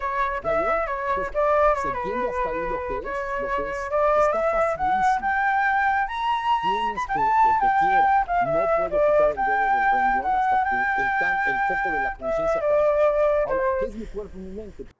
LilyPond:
\new Staff \with { instrumentName = "flute" } { \time 4/4 \tempo 4 = 138 cis''4 e''4 cis''4 d''4 | cis''8 b'2~ b'8 cis''4~ | cis''4 d''4 e''4 fis''4 | g''2 ais''2 |
b''16 g''16 a''4 g''4. f''8 e''8~ | e''8 d''4 g''2 fis''8~ | fis''8 g''2.~ g''8 | e''4 d''2 c''4 | }